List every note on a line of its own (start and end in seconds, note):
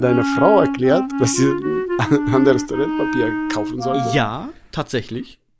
0.00 0.80 C#4
0.80 1.07 C4
1.07 1.33 C#4
1.33 1.60 F4
1.60 1.87 F#4
1.87 2.00 F4
2.01 2.13 D#4
2.13 2.67 D4
2.69 3.76 D#4
3.76 4.30 A#3